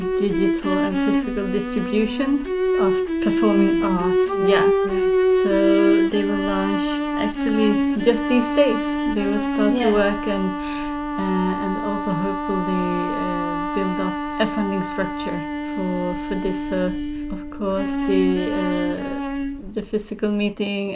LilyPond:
\new Staff \with { instrumentName = "viola" } { \time 4/4 \tempo 4 = 98 fis'8 e'8 d'8 cis'8 b2 | fis'4 e'4. fis'8 g'4 | fis'4 e'4 d'2 | cis'4 d'2 cis'4 |
d'1~ | d'1~ | d'1~ | d'4 cis'4 d'4 cis'4 | }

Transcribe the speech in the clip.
digital and physical distribution of performing arts. yeah. yeah, So they will launch actually just these days. They will start Yeah. to work and uh, and also hopefully uh, build up a funding structure for for this. So of course the uh, the physical meeting